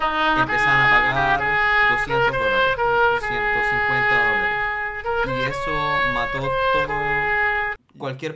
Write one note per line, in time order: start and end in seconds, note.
0.00 0.46 D#4
0.47 1.15 G#4
1.15 1.38 G4
1.39 2.07 G#4
2.08 2.31 A#4
2.32 2.77 C5
2.77 3.21 A#4
3.21 5.04 G#4
5.04 5.26 A#4
5.26 5.49 C5
5.49 6.41 C#5
6.42 6.88 C5
6.88 7.76 G#4